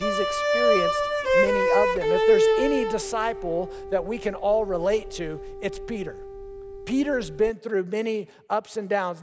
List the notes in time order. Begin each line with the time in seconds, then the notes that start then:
0.00 D5
1.25 C5
1.46 B4
2.01 A4
3.00 G4